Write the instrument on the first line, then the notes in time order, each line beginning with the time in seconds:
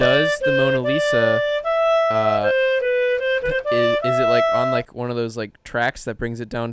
clarinet
0.00 D5
0.40 C5
0.83 D5
1.63 E5
2.41 C5
2.81 B4
3.19 C5
3.42 B4
3.50 C5
3.64 D5
4.01 E5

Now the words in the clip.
Does the Mona Lisa, uh, is is it like on like one of those like tracks that brings it down